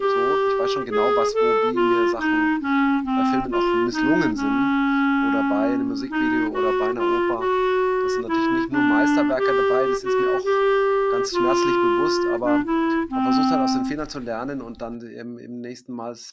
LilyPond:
\new Staff \with { instrumentName = "clarinet" } { \time 4/4 \tempo 4 = 138 g'2 gis'4 a'4 | f'4 dis'4 cis'4 c'4 | f'4 dis'4 cis'2~ | cis'2 dis'4 fis'4 |
f'4 fis'2 e'4 | d'4. g'4. fis'4 | g'2 f'2~ | f'8 d'8 e'4 c'2 | }